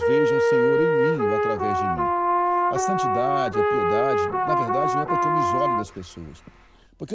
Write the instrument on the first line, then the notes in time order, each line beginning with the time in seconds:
trombone
0.00 A#4
1.18 G#4
1.58 F#4
1.97 F4
2.74 F#4
3.52 G#4
4.31 F#4
4.48 F4
4.67 F#4
5.07 F4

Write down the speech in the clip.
vejam o Senhor em mim ou através de mim. A santidade, a piedade, na verdade, não é para que eu me isole das pessoas. Porque